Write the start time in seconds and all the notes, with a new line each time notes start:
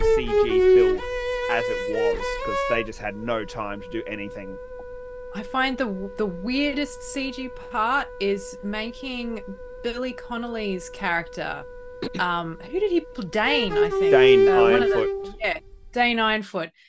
0.00 A4
0.26 G#4
0.49 F#4
0.98 B4
1.94 A#4
2.19 B4
2.40 C#5
2.86 B4
13.45 A#4
13.69 G#4
13.90 G4